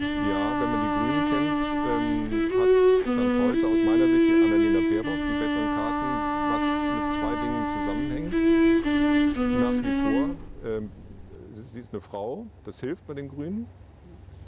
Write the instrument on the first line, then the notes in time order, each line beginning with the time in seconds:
viola
0.00 D4
2.31 E4
2.50 F#4
3.05 B3
3.53 E4
5.03 D4
8.32 E4
8.84 D4
9.35 B3
9.83 C#4